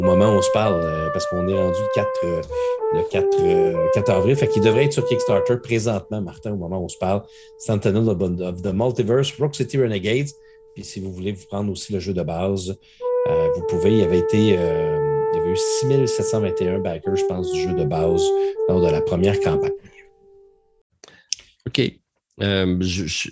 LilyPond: \new Staff \with { instrumentName = "horn" } { \time 4/4 \tempo 4 = 97 c''4 d''4. c''4. | b'8 a'8 g'4 c''8 b'8 a'4 | b'4 a'2.~ | a'1~ |
a'1~ | a'4 b'4 a'2~ | a'2.~ a'8 g'8 | fis'4 g'4 a'4 g'4 | }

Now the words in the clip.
moment où on se parle, parce qu'on est rendu le 4, le 4, 4 euh, avril. Fait devrait être sur Kickstarter présentement, Martin, au moment où on se parle. Sentinel of, the Multiverse, Rock City Renegades. Puis si vous voulez vous prendre aussi le jeu de base, euh, vous pouvez. Il y avait été, euh, il y avait eu 6721 backers, je pense, du jeu de base lors de la première campagne. OK.